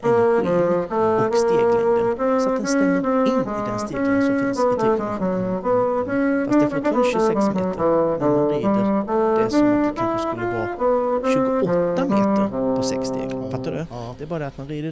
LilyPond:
\new Staff \with { instrumentName = "bassoon" } { \time 4/4 \tempo 4 = 139 ais4 f4 a4 ais4~ | ais4 c'4 cis'4 c'4 | gis4 cis'4. b8 a8 gis8 | fis4 b4 cis'4 d'8 cis'16 d'16 |
b8 a8 g8 fis8 e4 d4 | g4 a4 d'4 e'4 | f'4 b4 c'4 f4 | g4 c2. | }